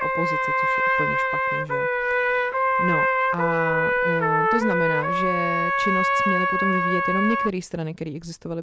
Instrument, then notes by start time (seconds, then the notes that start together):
trumpet
0.00 C5
1.69 B4
2.53 C5
3.38 B4
4.20 A4
4.61 B4
5.02 C#5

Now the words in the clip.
opozice, což je úplně špatně, že jo. No a uh, to znamená, že činnost směly potom vyvíjet jenom některé strany, které existovaly